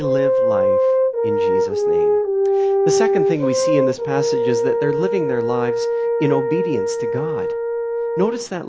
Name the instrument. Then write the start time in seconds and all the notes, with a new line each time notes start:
horn
0.00 C5
1.13 A#4
1.69 G#4
2.24 G4
3.39 C5
3.98 A#4